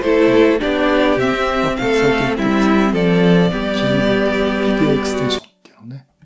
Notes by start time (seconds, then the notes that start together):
0.00 A3 E4 A4 C5
0.59 B3 D4 G4 D5
1.18 C4 E5
1.76 A3 A4 F5
2.37 G3 E4 E5
2.92 F3 A4 D5
3.51 G3 B3 G4
5.11 F#4